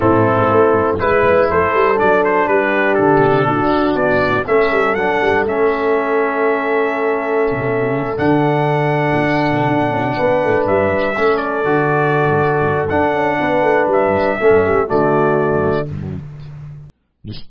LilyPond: <<
  \new Staff \with { instrumentName = "trumpet" } { \time 4/4 \tempo 4 = 121 a'2 b'4 c''4 | d''8 c''8 b'4 a'2 | d''4 e''4 fis''4 e''4~ | e''1~ |
e''8 fis''2.~ fis''8~ | fis''4. e''4. d''4~ | d''2 fis''2 | e''2 d''2 | }
  \new Staff \with { instrumentName = "horn" } { \time 4/4 e'2 b'4 a'4~ | a'4 g'2 fis'4~ | fis'4 a'2.~ | a'1~ |
a'1~ | a'8 b'2 a'4.~ | a'2. b'4~ | b'4 a'8 g'8 fis'2 | }
  \new Staff \with { instrumentName = "trombone" } { \time 4/4 c'2 e'2 | d'1~ | d'4 cis'4 d'4 cis'4~ | cis'1~ |
cis'8 d'2.~ d'8~ | d'2~ d'8 cis'4 fis'8~ | fis'2 d'2~ | d'4 cis'4 a2 | }
  \new Staff \with { instrumentName = "tuba" } { \time 4/4 a,4 a4 gis4 a8 g8 | fis4 g4 d4 d'4 | b4 a8 g8 fis8 g8 a4~ | a1~ |
a8 d2. d'8 | cis'8 b8 a8 g4 a4 d8~ | d2 d'8 cis'8 b8 a8 | g4 a4 d2 | }
>>